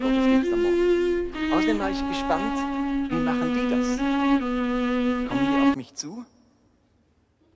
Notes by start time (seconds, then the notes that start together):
0.00 C4
0.42 F4
1.34 D#4
1.79 C#4
3.10 B3
3.97 C#4
4.39 B3
5.31 C#4